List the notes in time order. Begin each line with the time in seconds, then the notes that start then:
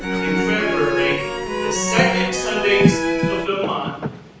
0.00 F#3 C#4 A#4 F#5
0.55 C#4 F4 C#5 G#5
0.91 B3
1.17 A#3 F#4 A#5
1.46 G#3 B4
1.75 F#3 C#5
2.02 A#4
2.31 B3 D#5 G#5
2.88 E4 B4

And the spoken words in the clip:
in February, the second Sundays of the month,